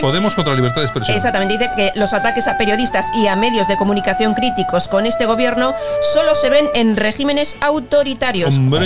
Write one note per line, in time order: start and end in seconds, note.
0.00 0.97 E5
0.98 1.94 F#5
1.96 2.89 G5
2.89 3.85 A5
3.87 4.84 F#5
4.85 5.79 E5
5.79 6.76 D5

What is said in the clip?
Podemos contra la libertad de expresión. Exactamente, dice que los ataques a periodistas y a medios de comunicación críticos con este gobierno solo se ven en regímenes autoritarios, Hombre.